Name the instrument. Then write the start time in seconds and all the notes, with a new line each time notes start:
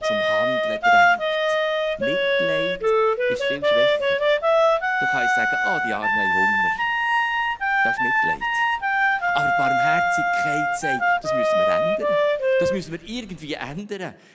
clarinet
0.01 D#5
0.81 F5
1.18 D#5
2.00 C#5
2.81 A4
3.17 B4
3.39 C#5
3.61 D5
4.00 C#5
4.19 D5
4.41 E5
4.80 F#5
6.01 A5
6.77 A#5
7.59 G5
7.96 A5
8.39 A#5
8.80 G5
9.20 F5
10.80 G5
10.99 F5
11.23 D#5
12.00 D5
12.39 C5